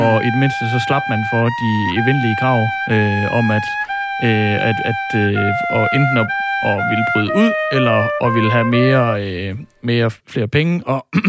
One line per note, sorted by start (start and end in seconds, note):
0.00 1.45 G5
1.45 1.93 A#5
1.95 2.89 G5
2.89 3.86 G#5
3.88 5.33 G5
5.34 6.28 F5
6.28 6.76 G5
6.77 7.25 F5
7.27 7.74 D#5
7.74 8.22 D5
8.23 8.71 C5
8.71 9.20 D5